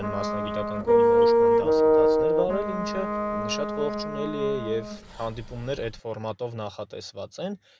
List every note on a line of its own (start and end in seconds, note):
0.00 0.83 G#3
0.85 1.62 A#3
1.62 2.46 D#3
2.48 4.98 G#3